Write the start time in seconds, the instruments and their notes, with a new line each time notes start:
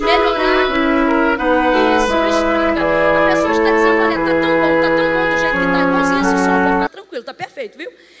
0.00 bassoon E4, clarinet G#4, oboe B4, flute E5
0.35 bassoon D#4, clarinet F#4
0.68 bassoon C#4, clarinet E4
1.07 oboe A#4
1.36 bassoon B3, clarinet D#4, oboe B4, flute F#5
1.72 bassoon A3
2.06 bassoon G#3, clarinet E4, flute E5
2.75 bassoon E3, oboe G#4, flute D5
3.42 bassoon A3, oboe A4, flute C#5
4.14 bassoon E3, oboe G#4, flute B4
5.52 bassoon F3, clarinet C#4, flute C#5
6.19 bassoon F#3, oboe F#4, flute A4